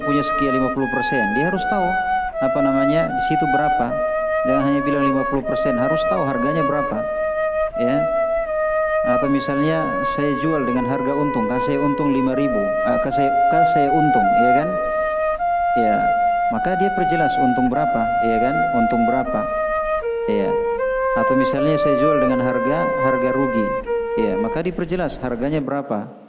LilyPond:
\new Staff \with { instrumentName = "flute" } { \time 4/4 \tempo 4 = 78 dis''4 gis''4 fis''4 e''4 | fis''4 dis''4 cis''4 dis''4 | cis''4 dis''4 e''4 dis''4 | cis''2 b'2 |
dis''4 f''4 fis''8 f''8 dis''4 | f''4. fis''4. f''4~ | f''4 dis''4 ais'4 c''4 | d''4 c''2 ais'4 | }